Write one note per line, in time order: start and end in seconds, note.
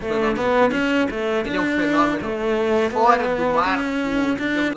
0.00 0.36 A3
0.36 0.71 B3
0.71 1.07 C#4
1.10 1.45 A3
1.45 2.18 D4
2.21 2.91 A3
2.91 3.64 B3
3.64 4.37 C#4
4.38 4.73 D4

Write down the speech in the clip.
fenômeno político? Ele é um fenômeno fora do marco, digamos